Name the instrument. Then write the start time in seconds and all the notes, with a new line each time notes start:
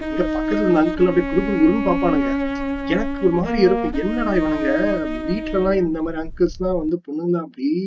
viola
0.00 D#4
0.97 C#4
3.43 A#3
3.93 D#4